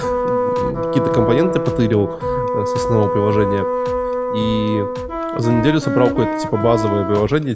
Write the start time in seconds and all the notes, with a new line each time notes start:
0.00 B3
0.72 E3
2.19 B3
5.08 E4
5.41 D#4
5.80 C#4
6.14 D#4
6.53 E4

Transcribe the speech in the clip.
какие-то компоненты потырил э, с основного приложения, и за неделю собрал какое-то типа базовое приложение,